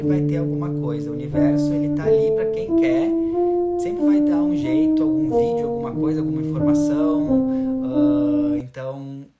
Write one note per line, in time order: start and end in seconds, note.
0.00 1.32 D3
1.33 1.99 D4
2.03 2.68 A3
2.68 3.32 E4
3.32 3.98 F4
3.98 4.63 D4
4.63 5.29 D#4
5.30 5.93 A#3
5.93 6.58 D#3
6.59 7.25 D4
7.27 7.92 C4
7.92 8.58 D4